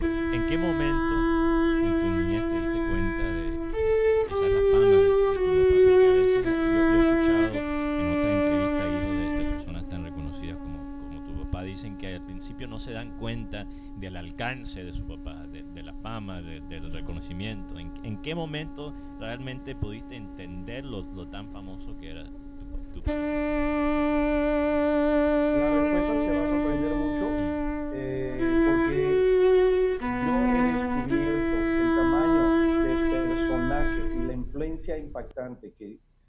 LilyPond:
\new Staff \with { instrumentName = "viola" } { \time 4/4 \tempo 4 = 56 e'2.~ e'8 a'8 | g'4 fis'4 e'4 d'4~ | d'4 cis'2.~ | cis'1~ |
cis'1~ | cis'4. d'2~ d'8~ | d'2~ d'8 e'8 fis'4 | b4 e'2. | }